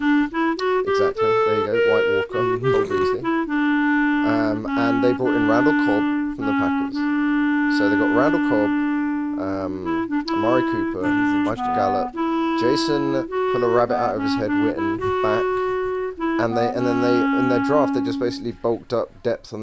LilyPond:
\new Staff \with { instrumentName = "clarinet" } { \time 4/4 \tempo 4 = 104 d'8 e'8 fis'8 g'8 a'4 ais'4 | fis'8 g'8 fis'8 e'8 d'2 | cis'4 d'2 cis'4 | d'1~ |
d'4 e'8 d'16 e'4~ e'16 d'4 | b4 e'2 fis'4 | b8 cis'8 d'8 e'8 fis'2 | e'8 b8 cis'2. | }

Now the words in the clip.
Exactly. There you go. White Walker, Mm-hmm. Cole Beasley. Um, and they brought in Randall Cobb from the Packers. So they got Randall Cobb, um, Amari Cooper, Michael. Gallup, Jason pull a rabbit out of his head Witten back. And they and then they in their draft they just basically bulked up depth on